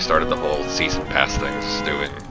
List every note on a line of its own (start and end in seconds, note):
0.00 0.54 B3
0.00 0.55 B3
0.00 1.06 F#4
0.00 1.03 D#5
0.54 1.05 A#3
0.54 1.04 C#4
1.04 2.06 G#3
1.04 2.06 D#4
1.04 2.06 B4
1.04 2.06 F5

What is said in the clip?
started the whole season pass things doing.